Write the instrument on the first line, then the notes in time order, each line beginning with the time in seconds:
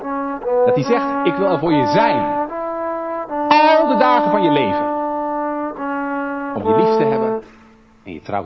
trombone
0.00 C#4
0.42 B3
0.81 C#4
1.69 D4
2.48 E4
3.28 D4
5.77 C#4
6.60 A3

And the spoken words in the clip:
dat hij zegt, ik wil er voor je zijn. Al de dagen van je leven. Om je lief te hebben en je trouw